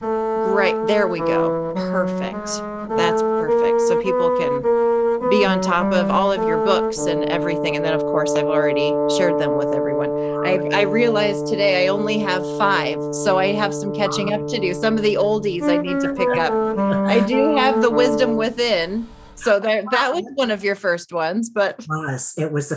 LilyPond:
\new Staff \with { instrumentName = "bassoon" } { \time 4/4 \tempo 4 = 104 a2 e4 fis4 | gis4 a4 ais4 b4 | ais4 b8 fis8 g4 a4 | d1~ |
d1~ | d1~ | d2. d'8 cis'8 | b8 a8 g4 a4 d4 | }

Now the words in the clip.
Great. There we go. Perfect. Yeah. That's perfect. So people can be on top of all of your books and everything. And then, of course, I've already shared them with everyone. I, I realized today I only have five, so I have some catching up to do. Some of the oldies I need to pick up. I do have the wisdom within. So that that was one of your first ones, but it was it was the